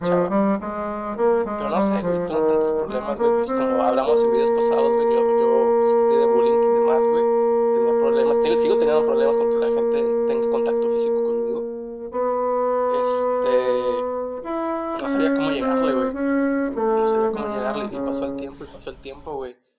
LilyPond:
\new Staff \with { instrumentName = "bassoon" } { \time 4/4 \tempo 4 = 104 f8 g8 gis4 ais8 gis8 g8 f8 | dis4 gis8 ais8 c'4 ais4~ | ais1~ | ais1~ |
ais1~ | ais4 b2.~ | b4 e'4 cis'4 c'4 | cis'4 a4 gis4 cis4 | }